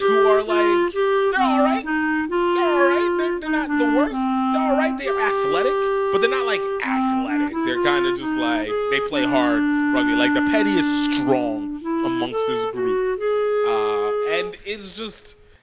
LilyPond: \new Staff \with { instrumentName = "clarinet" } { \time 4/4 \tempo 4 = 132 g'4 f'4 g'4 c'4 | dis'4 f'2~ f'8 dis'8 | d'4 c'2 g'4~ | g'2. c'4 |
d'8 e'8 f'4 dis'4 gis'4 | d'1~ | d'2 e'4 a'4 | fis'4 gis'2. | }